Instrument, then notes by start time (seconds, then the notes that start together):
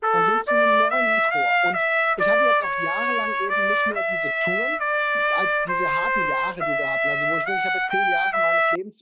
trumpet
0.02 A4
0.46 D5
0.90 E5
1.31 F5
1.73 E5
2.18 D5
2.61 C#5
3.49 D5
3.94 E5
4.79 D5
5.67 C5
6.59 E5
7.46 F#5
7.90 G5
8.32 E5